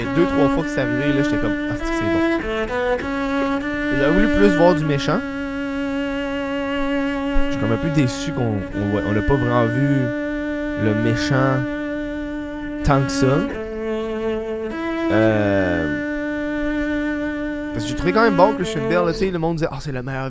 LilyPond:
\new Staff \with { instrumentName = "cello" } { \time 4/4 \tempo 4 = 100 cis'4 d'2 e'4 | a8 b8 cis'4 d'2 | cis'1~ | cis'2~ cis'8 d'4.~ |
d'1~ | d'4. cis'4 a4.~ | a8 e'4 d'2~ d'8~ | d'2 cis'4 a4 | }